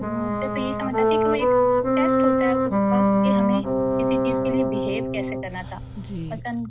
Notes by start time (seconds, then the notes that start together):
0.00 G#3
0.92 A3
1.38 B3
1.82 C4
2.70 G3
3.62 C3